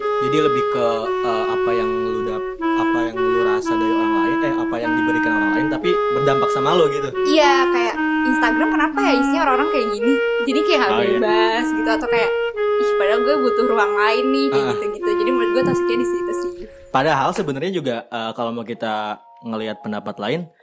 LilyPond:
\new Staff \with { instrumentName = "clarinet" } { \time 4/4 \tempo 4 = 116 gis'2 fis'2~ | fis'4 e'4 fis'4 e'4~ | e'4~ e'16 dis'2 gis'8.~ | gis'4.~ gis'16 fis'8 f'4 dis'8.~ |
dis'4~ dis'16 cis'4 gis'4 ais'8.~ | ais'16 gis'4 fis'8 f'8 dis'4 ais'8.~ | ais'16 gis'2.~ gis'8.~ | gis'4 f'2. | }